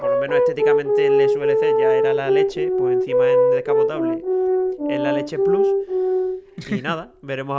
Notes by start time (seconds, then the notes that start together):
0.00 C#5
0.28 B4
0.57 A4
0.84 G#4
1.40 A4
2.25 G4
2.55 F#4
3.08 B4
3.66 A4
3.94 E4
4.22 F#4
4.78 D4
5.33 G4
5.87 F#4